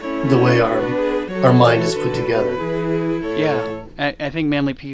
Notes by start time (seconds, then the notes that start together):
0.00 A3 C#4 E4 C#5
0.64 B3 D4 F#4 B4
0.96 G#4
1.27 F#3 F#4 C#5
1.33 A4
1.64 E3
1.93 D3 B4
2.27 B2
2.56 E3 E4 G#4
3.20 A2 A4 C#5